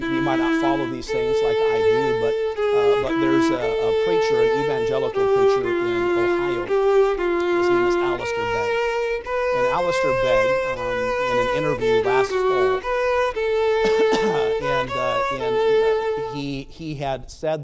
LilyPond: \new Staff \with { instrumentName = "violin" } { \time 4/4 \tempo 4 = 117 e'2 a'2~ | a'4 gis'4 e'4 a'4~ | a'2 g'4 f'4~ | f'4 g'4 f'2 |
ais'2 b'4 c''4~ | c''4 b'2 a'8 g'8 | fis'4 b'4 a'2~ | a'8 b'8 cis''4 a'2 | }